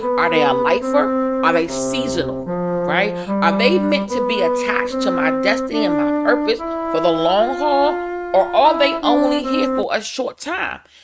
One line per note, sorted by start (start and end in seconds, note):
0.00 0.80 B3
0.80 1.62 C4
1.66 2.45 C3
2.45 3.26 F3
3.26 4.07 G3
4.07 4.89 B3
4.89 5.70 C4
5.70 6.52 D4
6.58 7.36 E4
7.36 8.59 F4
8.63 9.01 E4
9.01 9.42 D4
9.42 9.83 C4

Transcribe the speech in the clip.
Are they a lifer? Are they seasonal? Right? Are they meant to be attached to my destiny and my purpose for the long haul? Or are they only here for a short time?